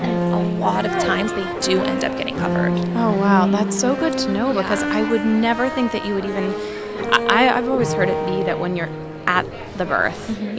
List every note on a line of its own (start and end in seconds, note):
0.00 0.78 F3
0.79 1.57 F4
1.57 2.35 C4
2.37 3.12 F3
3.12 3.90 G3
3.90 4.68 C4
4.69 5.45 D4
5.45 6.22 D#4
6.22 7.00 G#3
7.01 7.79 A#3
7.80 9.36 D#3